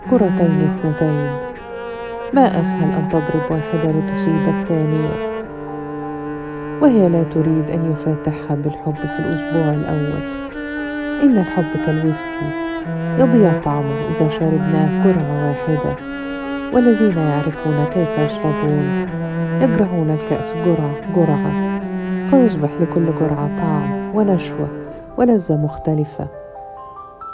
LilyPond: \new Staff \with { instrumentName = "cello" } { \time 4/4 \tempo 4 = 77 fis4 b4 ais4 fis4 | b8 a8 g4 a4 d4~ | d2.~ d8 d'8~ | d'8 cis'4 d'4 dis'4 e'8~ |
e'8 e4 a4 fis4 b8~ | b8 cis'4 d'8 cis'8 b8 a8 gis8 | fis8 e4 a4. g4 | fis4 d4 g4 d4 | }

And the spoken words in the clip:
كرتين اثنتين. ما أسهل أن تضرب واحدة لتصيب الثانية. وهي لا تريد أن يفاتحها بالحب في الأسبوع الأول. إن الحب كالويسكي يضيع طعمه إذا شربناه جرعه واحدة. والذين يعرفون كيف يشربون يجرعون الكأس جرعة جرعة فيصبح لكل جرعة طعم ونشوة ولذة مختلفة.